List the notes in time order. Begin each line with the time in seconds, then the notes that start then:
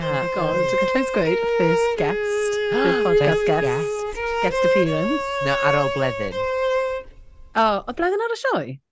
0.00 C5
1.24 A#4
1.96 G#4
4.15 A#4
4.50 C5
4.86 C#5
6.31 C5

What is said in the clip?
Um, oh my god, oh. gallai gweud first guest, first podcast guest, guest, guest appearance. No, ar ôl bleddyn. Oh, o bledyn ar y sioe?